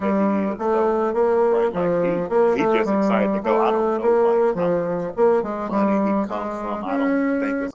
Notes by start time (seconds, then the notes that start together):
0.00 G3
0.58 A3
1.13 A#3
1.73 F3
2.29 A#3
2.57 A3
2.84 G3
3.43 A3
4.01 A#3
4.54 F3
5.16 A#3
5.42 G#3
5.70 G3
6.28 G#3
6.84 C#4